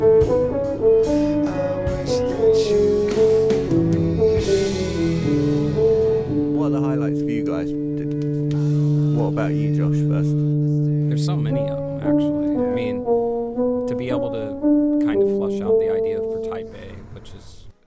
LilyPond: \new Staff \with { instrumentName = "tuba" } { \time 4/4 \tempo 4 = 115 a8 b8 cis'8 a8 d'4 cis'4 | b8 a8 gis4 a4 e4 | a8 g8 fis8 e8 d4 a4 | d1~ |
d1~ | d2 cis'4 d'4 | b4 ais4 b4 cis'4 | d'4 g4 a2 | }